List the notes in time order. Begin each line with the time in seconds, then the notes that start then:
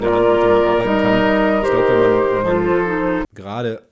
0.00 A#3 F4 A#4 D5
0.82 G3 D#4 D#5
1.60 D#3 G4 C5
2.43 F3 F4 A4
2.85 D#4